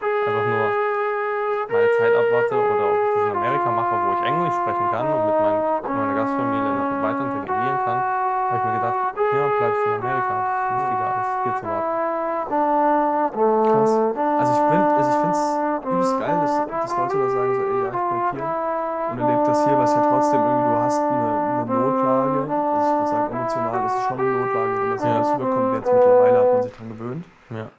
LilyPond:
\new Staff \with { instrumentName = "trombone" } { \time 4/4 \tempo 4 = 72 gis'2 ais'4 gis'4 | f'2 dis'4 cis'4~ | cis'4 fis'2 gis'4 | fis'2 e'4 d'4 |
a4 d'2 c'8 d'8 | e'16 f'16 g'4 f'8 e'4 d'4~ | d'2 c'4 d'4 | e'8 fis'8 g'4 d'8 c'8 b4 | }